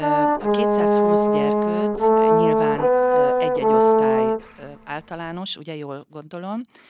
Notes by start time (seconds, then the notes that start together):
0.00 D4
0.41 G#3
1.98 A3
2.80 B3
3.59 A3